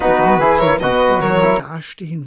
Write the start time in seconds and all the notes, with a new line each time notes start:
0.00 B3 D#4 F#4 B4
0.39 E3 E4 G#4
0.58 A#4 C#5
0.79 B2 F#4 B4 D#5
1.20 F#3 A#4 C#5
1.42 E4